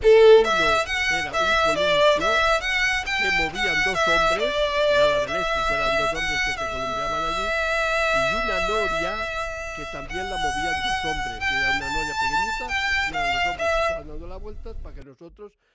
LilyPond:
\new Staff \with { instrumentName = "violin" } { \time 4/4 \tempo 4 = 137 a'4 e''4 fis''4 e''4 | d''4 e''4 fis''4 g''4 | fis''4 e''4 d''2 | e''2 fis''4 e''4~ |
e''1~ | e''2. fis''4~ | fis''2 g''4 a''4~ | a''4 g''4 f''4 e''4 | }